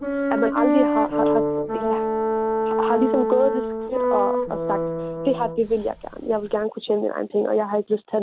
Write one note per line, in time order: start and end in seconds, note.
0.00 0.53 C#4
0.53 1.09 D4
1.09 1.65 D3
1.67 3.91 A3
3.91 4.46 B3
4.46 5.58 E3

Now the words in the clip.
At man aldrig har, har, har, ja, har, ligesom gået det skridt og, og sagt, det her, det vil jeg gerne. Jeg vil gerne kunne tjene mine egen penge, og jeg har ikke lyst til at